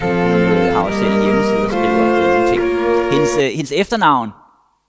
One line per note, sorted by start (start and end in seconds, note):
0.00 0.83 F3
0.00 0.87 C4
0.00 0.83 A4
0.00 0.85 F5
0.83 1.69 G3
0.83 1.72 A#3
0.83 1.69 A#4
0.83 1.70 D#5
1.70 2.56 A3
1.70 3.40 F4
1.70 2.56 C5
1.70 2.56 F5
2.58 3.40 A#3
2.58 3.40 A#4
2.58 3.40 C#5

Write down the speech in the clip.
hun øh, har også selv en hjemmeside og skriver øh, nogle ting. Hendes, øh, hendes efternavn,